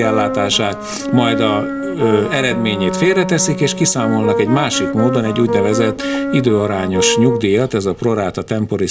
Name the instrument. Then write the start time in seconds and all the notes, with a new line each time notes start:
bassoon
0.00 C4
0.50 G#3
0.97 C#4
1.98 A3
2.21 G#3
2.49 F#3
3.95 C#4
4.21 A#3
4.44 D#4
4.69 C#4
4.95 C4
5.23 G#3
5.45 A#3
5.69 C4
5.97 C#4
6.44 G#3
6.92 A#3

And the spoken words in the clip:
ellátását, majd majd a ö, eredményét félreteszik, és kiszámolnak egy másik módon egy úgynevezett időarányos nyugdíjat, ez a proráta temporis